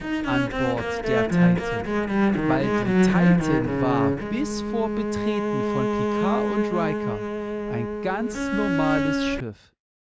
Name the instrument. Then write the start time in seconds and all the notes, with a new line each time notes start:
cello
0.00 D#4
0.24 C#4
0.51 C4
0.78 A#3
1.04 A3
1.30 F3
1.58 A#3
1.85 G#3
2.08 G3
2.35 D#3
2.61 G#3
2.86 F#3
3.12 F3
3.38 D#3
3.65 C#3
4.20 G#3
8.34 C#4